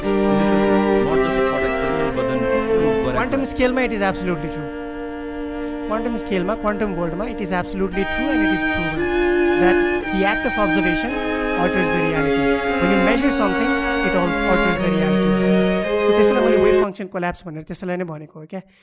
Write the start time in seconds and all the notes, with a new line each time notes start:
0.00 G3 D4 G4 A#4
1.07 C4 E5
1.63 A#3
2.13 A3 C5 F5
2.67 A4
3.18 A#3 D4 A#4
7.91 D#4 G5
8.95 D4 F4 G#5
10.02 D#4 G5
11.07 C4 G#4 G#5
12.13 C#4 F5
12.68 C4
13.18 A#3 C#5 F#5
14.23 G#3 F5
14.78 F#3 A#4 D#5
15.82 G#3 G#4 C5
16.37 F#4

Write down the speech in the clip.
And this is not just a thought experiment but then prove quantum गराएको स्केलमा it is absolutely true quantum स्केलमा quantum वर्ल्डमा it is absolutely true and it is proven that the act of observation alters the reality when you measure something it all alters the reality भनेर। So त्यसैलाई मैले wave function collapse भनेर त्यसैलाई नै भनेको हो क्या